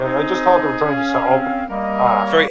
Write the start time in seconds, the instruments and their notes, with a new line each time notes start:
0.00 bassoon C4, clarinet D#4, oboe G#4, flute D#5
0.81 bassoon C#4, clarinet C#4
0.87 flute F5
1.26 clarinet C4
1.68 bassoon G3, clarinet A#3, oboe A#4, flute D#5
2.09 flute C#5